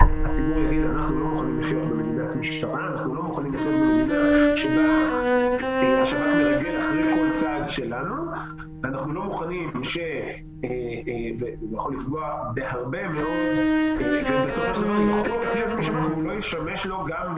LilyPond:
\new Staff \with { instrumentName = "cello" } { \time 4/4 \tempo 4 = 118 dis1~ | dis2. dis'4 | d'4 dis'4 b4 c'4 | d'4 dis'2 dis4~ |
dis1~ | dis1~ | dis2 dis'4. d'8 | c'8 ais8 gis4 ais4 dis4 | }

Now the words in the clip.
הציבור יגיד, אנחנו לא מוכנים לחיות במדינת משטרה, אנחנו לא מוכנים לחיות במדינה שבה אה, השב"כ מרגל אחרי כל צעד שלנו, ואנחנו לא מוכנים ש... אה, אה, וזה יכול לפגוע בהרבה מאוד, ובסופו של דבר ייקחו את הכלי הזה משב"כ והוא לא ישמש לו גם